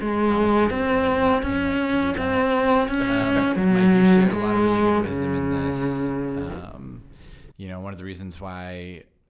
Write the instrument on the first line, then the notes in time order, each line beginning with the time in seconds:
cello
0.00 G#3
0.70 C4
1.42 C#4
2.17 C4
2.88 C#4
3.55 F#3
4.32 G#3
5.04 C#3